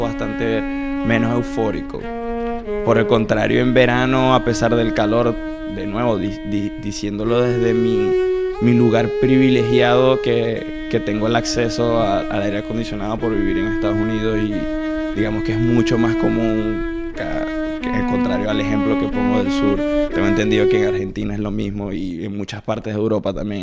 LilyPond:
\new Staff \with { instrumentName = "viola" } { \time 4/4 \tempo 4 = 91 cis'2. ais4 | gis4 dis'2.~ | dis'2. fis'4~ | fis'4 gis'2. |
dis'1 | e'2 dis'4 e'4~ | e'2 dis'4 b4 | cis'4 b8 cis'8 d'8 e'8 fis'4 | }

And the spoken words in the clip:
bastante menos eufórico. Por el contrario, en verano, a pesar del calor, de nuevo, di- di- diciéndolo desde mi, mi lugar privilegiado, que, que tengo el acceso al aire acondicionado por vivir en Estados Unidos y digamos que es mucho más común, ca- que, al contrario al ejemplo que pongo del sur. Tengo entendido que en Argentina es lo mismo y en muchas partes de Europa también.